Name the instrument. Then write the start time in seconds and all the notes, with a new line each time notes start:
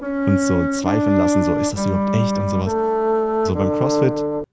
bassoon
0.00 C#4
0.83 D4
1.75 G3
2.64 A3
3.52 D3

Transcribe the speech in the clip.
uns so zweifeln lassen, so ist das überhaupt echt und sowas. So beim CrossFit,